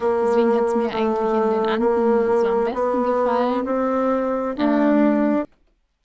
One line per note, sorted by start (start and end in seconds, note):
0.00 0.90 A#3
0.92 1.79 A3
1.79 2.70 A#3
2.73 3.64 B3
3.64 4.55 C4
4.57 5.45 D4